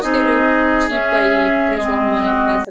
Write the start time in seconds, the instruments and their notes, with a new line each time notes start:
0.00 bassoon C4, clarinet D#4, oboe G#4, flute D#5
0.89 bassoon C#4, clarinet C#4, flute E5
1.76 bassoon G#3, clarinet C4, flute D#5
2.24 oboe F#4